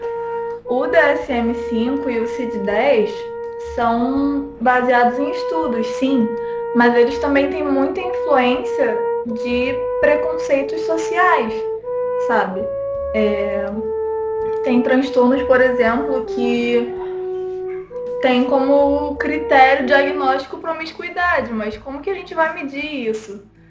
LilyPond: \new Staff \with { instrumentName = "horn" } { \time 4/4 \tempo 4 = 94 ais'4 b'4 ais'2~ | ais'2.~ ais'8 b'8~ | b'4. ais'2 fis'8~ | fis'8 b'4 ais'4 b'4.~ |
b'8 a'2 b'4 cis''8~ | cis''4. a'2 b'8~ | b'4 a'8 g'8 fis'2 | b'2 ais'4 fis'4 | }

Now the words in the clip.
o DSM-5 e o CID-10 são baseados em estudos, sim, mas eles também têm muita influência de preconceitos sociais, sabe? É... Tem transtornos, por exemplo, que tem como critério diagnóstico promiscuidade, mas como que a gente vai medir isso?